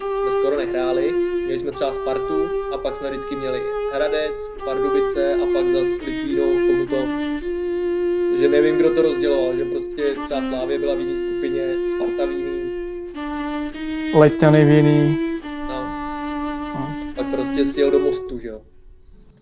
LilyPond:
\new Staff \with { instrumentName = "viola" } { \time 4/4 \tempo 4 = 105 g'4 f'2 g'4~ | g'4 gis'2. | g'4 f'4. dis'8 f'4 | d'4 f'2.~ |
f'4. dis'16 d'16 c'8 f'4.~ | f'2. d'4 | dis'4 e'2 d'4~ | d'2 cis'4 fis'4 | }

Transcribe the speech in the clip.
jsme skoro nehráli. Měli jsme třeba Spartu a pak jsme vždycky měli Hradec, Pardubice a pak zas Litvínov, Chomutov. Že nevím, kdo to rozděloval, že prostě třeba Slávě byla v jiné skupině, Sparta v jiný. Letňany v jiný. No. Hmm. Pak prostě si jel do mostu, že jo.